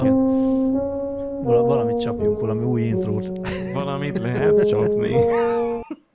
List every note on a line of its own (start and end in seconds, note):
0.00 0.72 C4
0.72 1.45 C#4
1.45 2.18 A#3
2.18 2.91 G#3
2.91 4.37 F#3
4.38 5.11 G#3
5.11 5.83 A#3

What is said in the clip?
igen. Vala, valamit csapjunk, valami új intrót. Valamit lehet csapni.